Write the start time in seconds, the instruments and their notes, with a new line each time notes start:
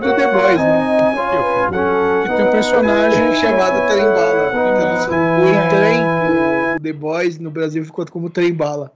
0.00 tuba A#3, trombone F#4, horn C#5, trumpet F#5
0.32 trombone F4
0.55 tuba C4, trombone D#4, horn D#5, trumpet G#5
1.11 tuba C#4, trombone F4, horn C#5
1.41 horn B4
1.69 tuba F#3, trombone C#4, horn A4, trumpet F#5
2.27 tuba B3, trombone D#4, horn B4
2.82 trombone E4, tuba E4, trumpet G#5
3.14 tuba D#4
3.40 tuba C#4, horn C#5
3.71 tuba B3
3.97 tuba A3, trumpet F#5
4.52 tuba B3, trombone D#4, horn B4
5.09 tuba E3, trombone E4, trumpet G#5
6.26 tuba E4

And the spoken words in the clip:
do The Boys, né? Por que o filme do The Boy? Porque tem um personagem que- Chamado Trem Bala. Trem A tradução- Bala. O É. E-Trem do, do The Boys no Brasil ficou como Trem Bala.